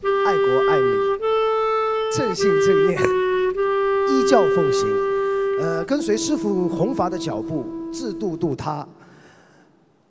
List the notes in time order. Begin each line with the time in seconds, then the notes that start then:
0.02 G4
1.19 A4
2.37 G4
2.94 F#4
3.53 G4
5.88 E4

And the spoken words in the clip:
爱国爱民、正信正念、依教奉行。呃，跟随师傅弘法的脚步，自度度他。